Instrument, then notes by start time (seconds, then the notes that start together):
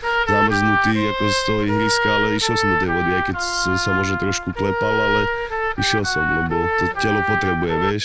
oboe
0.02 A#4
0.26 A4
0.49 G4
0.94 C5
1.68 A#4
2.41 A4
2.87 G4
3.33 F4
4.55 A#4
5.50 A4
5.76 G4
6.03 F#4
6.49 A4
6.94 G4
7.68 A4